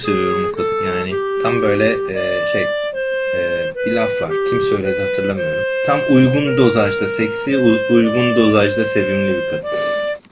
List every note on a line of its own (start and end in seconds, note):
0.02 0.54 G#4
0.54 1.08 A4
1.09 2.13 G4
2.13 2.93 D5
2.93 3.73 C5
3.75 4.27 B4
4.27 4.81 G4
4.81 5.35 B4
5.35 6.43 C5
6.43 7.50 A#4
7.50 8.02 C5
8.02 8.56 D5
8.57 9.62 C5
9.62 10.16 D5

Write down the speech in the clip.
seviyorum o kadın. Yani tam böyle e, şey e, bir laf var. Kim söyledi hatırlamıyorum. Tam uygun dozajda, seksi uygun dozajda sevimli bir kadın.